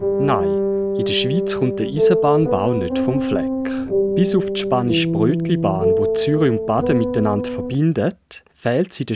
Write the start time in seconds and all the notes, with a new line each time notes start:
0.00 G3
1.96 A3
2.45 B3
2.89 C4
3.89 G3
4.86 E3
5.78 A3
6.77 B3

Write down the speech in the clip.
Nein, in der Schweiz kommt der Eisenbahnbau nicht vom Fleck. Bis auf die spanische Brötlibahn, wo Zürich und Baden miteinander verbindet, fehlt es in der